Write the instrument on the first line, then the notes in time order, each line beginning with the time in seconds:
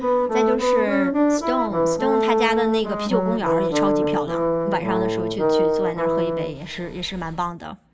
bassoon
0.00 B3
0.28 A3
0.58 B3
0.85 C#4
1.12 D4
1.40 E4
1.71 E3
1.97 A3
2.83 G#3
3.09 F#3
3.42 E3
3.69 D3
4.25 E3
4.80 A2
5.37 D#3
5.95 E3